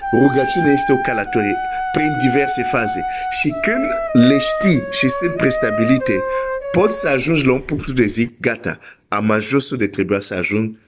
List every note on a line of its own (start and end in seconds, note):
0.00 1.23 G5
1.23 3.44 F#5
3.49 4.08 E5
4.08 4.71 D#5
4.73 5.36 C#5
5.36 5.99 D#5
5.99 6.60 C5
6.60 7.23 C#5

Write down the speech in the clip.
Rugăciunea este o călătorie prin diverse faze. Și când le știi și sunt prestabilite, poți să ajungi la un punct de zi, gata, am ajuns unde trebuia să ajung,